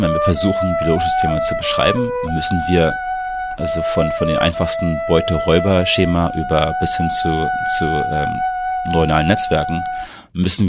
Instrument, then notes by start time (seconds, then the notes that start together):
flute
0.00 D5
0.33 E5
0.95 F#5
1.28 E5
1.62 D5
1.94 B4
2.26 F#5
3.57 E5
4.18 D5
4.52 E5
6.15 F#5